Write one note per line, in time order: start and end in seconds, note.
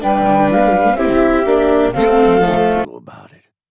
0.00 0.95 G3
0.00 0.95 D4
0.00 0.97 B4
0.00 0.50 G5
0.51 0.96 F5
0.95 1.43 C4
0.95 1.45 E4
0.95 1.92 G4
0.95 1.91 E5
1.45 1.92 A#3
1.45 1.93 D4
1.91 2.38 A3
1.91 2.41 C4
1.91 2.85 A4
1.91 2.85 F5
2.38 2.85 F3
2.38 2.85 A3